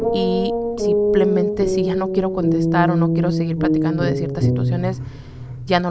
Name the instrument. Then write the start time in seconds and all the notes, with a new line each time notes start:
tuba
0.00 A#3
0.77 G#3
1.59 F#3
2.39 E3
3.57 D#3
3.99 C#3
4.40 B2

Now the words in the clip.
y simplemente si ya no quiero contestar o no quiero seguir platicando de ciertas situaciones, ya no